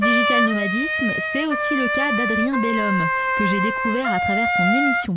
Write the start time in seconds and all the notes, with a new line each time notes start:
0.01 D5
0.47 D#5
1.49 D5
2.52 C5
4.03 F5